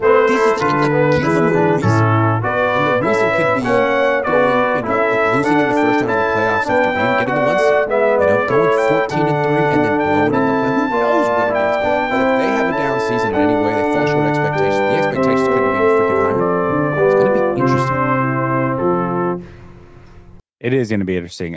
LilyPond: <<
  \new Staff \with { instrumentName = "trumpet" } { \time 4/4 \tempo 4 = 99 c''4 b'2 a'4 | d''4 e''4 fis''4 d''4 | e''4 fis''8 g''8 a''4 g''4 | fis''4 e''8 d''8 cis''8 g''8 fis''4~ |
fis''8 g''8 a''2 g''4~ | g''4 a''4 fis''2 | g''4 e''2 d''4~ | d''4 c''2 a'4 | }
  \new Staff \with { instrumentName = "horn" } { \time 4/4 b'8 a'4. gis'4 e'4 | b'4 a'8 b'8 cis''4 b'4 | a'2. b'8 cis''8 | d''4 e''8 d''8 cis''4 a'4~ |
a'2 d''2 | c''8 ais'8 a'2. | b'4 g'4 a'2 | g'8 f'4 d'8 e'4 f'4 | }
  \new Staff \with { instrumentName = "trombone" } { \time 4/4 c'8 e'8 f'8 b8 e'8 d'8 cis'4 | fis'4 e'4 cis'4 fis'4 | e'4 d'4 e'4 d'8 e'8 | fis'4 b4 e'4 d'4~ |
d'4 e'4 f'4 e'8 d'8 | e'2 d'2~ | d'4 c'2. | b4 c'2. | }
  \new Staff \with { instrumentName = "tuba" } { \time 4/4 a4 d4 e4 a,4 | b4 cis'4 ais4 b4 | cis'4 d'4 cis'4 b4~ | b8 a8 gis4 a4 d4 |
d'4 c'4 ais4. b8 | c'4 cis'4 d'4 d4 | g4 c'8 b8 a8 g8 f8 d8 | g4 c2 f4 | }
>>